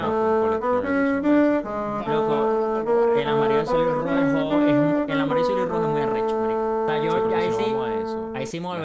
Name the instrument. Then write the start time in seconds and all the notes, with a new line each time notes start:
bassoon
0.01 A3
0.60 B3
0.82 C#4
1.22 D4
1.63 G#3
2.04 A3
2.85 A#3
3.23 A3
3.66 B3
4.04 C#4
4.49 D4
5.07 C#4
5.27 B3
5.68 A3